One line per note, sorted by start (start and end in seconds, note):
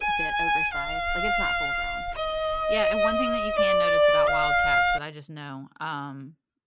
0.01 0.71 G#5
0.71 2.14 F5
2.16 3.56 D#5
3.56 4.27 D5
4.27 4.98 F5